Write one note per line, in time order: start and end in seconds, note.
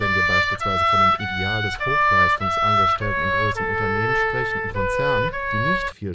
0.00 0.58 D5
0.59 1.19 E5
1.19 1.78 F#5
1.79 2.39 D5
2.39 2.99 E5
3.00 3.55 C#5
3.55 4.74 A4
4.74 5.32 B4
5.32 5.91 C#5